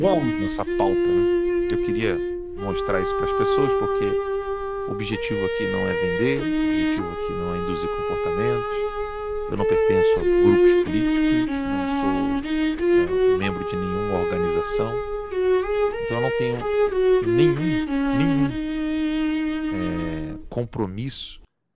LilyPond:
\new Staff \with { instrumentName = "viola" } { \time 4/4 \tempo 4 = 94 dis'4 f'2. | g'1 | ais'2 dis'4 gis'4~ | gis'2. a'4 |
f'4 dis'4 cis'4. dis'8 | f'8 fis'8 gis'2. | fis'8 gis'8 ais'4 gis'8 fis'8 f'8 dis'8 | cis'4 dis'2. | }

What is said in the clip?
vamos. nossa pauta. Né? Eu queria mostrar isso para as pessoas, porque o objetivo aqui não é vender, o objetivo aqui não é induzir comportamentos. Eu não pertenço a grupos políticos, não sou é, membro de nenhuma organização. Então eu não tenho nenhum, nenhum é, compromisso